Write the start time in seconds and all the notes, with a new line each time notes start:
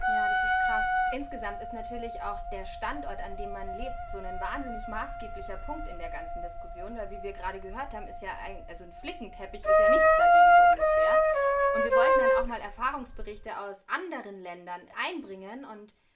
0.00 F#5
1.13 F5
9.64 D#5
10.19 F5
10.78 D#5
11.33 C#5
11.90 C5